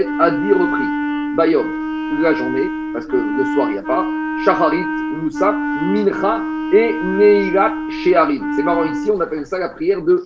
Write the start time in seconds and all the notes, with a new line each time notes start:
0.00 D4
1.53 D#4
3.06 D4
3.81 D#4
5.30 D4
6.08 D#4
8.36 D4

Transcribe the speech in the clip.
être à 10 reprises. Bayom, la journée, parce que le soir, il n'y a pas. Shacharit, Moussa, Mincha et Neirat Shearim. C'est marrant, ici, on appelle ça la prière de